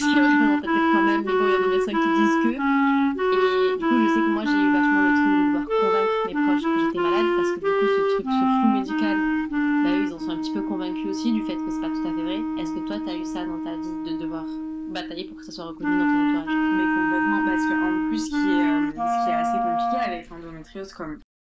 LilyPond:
\new Staff \with { instrumentName = "clarinet" } { \time 4/4 \tempo 4 = 95 d'4 e'4 fis'4 e'4 | cis'4 fis'4 e'4 d'4~ | d'4 a'4 d'8 e'8 f'4 | g'4 c'4 dis'4 d'4 |
dis'1~ | dis'1~ | dis'4 d'4 dis'2~ | dis'4 d'4 ais2 | }